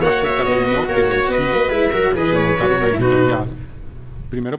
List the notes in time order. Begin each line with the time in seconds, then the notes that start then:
0.00 A#3 F#4 C#5 F#5
0.23 E5
0.44 B3 D#5
0.66 B4
0.88 A#3 A#4 C#5
1.11 C#5
1.27 B3 B4 D#5
1.52 A#3
1.69 G#3 E4 E5
1.92 F#3 F#4 A#4
2.14 E3 G#4 B4 D#5
2.34 C#5
2.58 F#3 F#4
2.79 A#4
2.91 B2 E4
3.00 D#4 F#4 B4